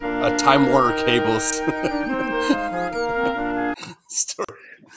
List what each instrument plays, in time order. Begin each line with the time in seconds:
0.00 bassoon A#2, clarinet D4, oboe A#4, flute F5
0.40 bassoon A#3
0.81 bassoon D#3, clarinet D#4, flute G5
1.67 bassoon D#4
1.88 bassoon D4
2.08 bassoon C4, oboe C5
2.30 bassoon A#3
2.50 bassoon G#3, flute F5
2.70 bassoon F3, oboe G#4
2.91 bassoon A#3, oboe A#4
3.14 clarinet C4
3.34 bassoon A#2, clarinet D4
3.55 oboe G#4